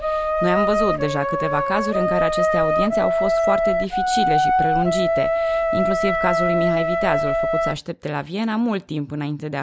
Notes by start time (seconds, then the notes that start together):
0.00 D#5
0.98 C#5
1.91 D#5
2.89 E5
3.89 F#5
4.84 E5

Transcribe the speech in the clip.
Noi am văzut deja câteva cazuri în care aceste audiențe au fost foarte dificile și prelungite, inclusiv cazul lui Mihai Viteazul, făcut să aștepte la Viena mult timp înainte de a